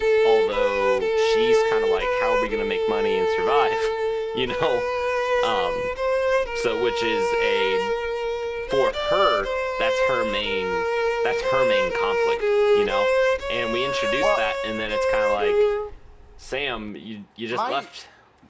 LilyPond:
\new Staff \with { instrumentName = "violin" } { \time 4/4 \tempo 4 = 121 a'4 b'4 a'2 | b'4 a'2.~ | a'4 b'2. | c''4 ais'2.~ |
ais'4. c''8 d''4 c''4~ | c''4 ais'2 c''4 | ais'4 gis'4 c''4 cis''4~ | cis''2 c''4 gis'4 | }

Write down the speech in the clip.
although she's kind of like how are we gonna make money and survive? You know? Um so which is a for her that's her main that's her main conflict you know? And we introduce Well- that and then it's kind of like sam you you just My- left